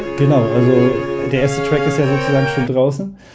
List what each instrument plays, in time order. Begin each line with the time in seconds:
0.00 cello C#3, viola F4, violin G#4 C#5
1.34 cello C#4, viola G#4, violin C#5 F5
2.01 cello C4, viola A#4, violin G5
2.34 cello A#3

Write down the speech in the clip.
Genau, also der erste Track ist ja sozusagen schon draußen.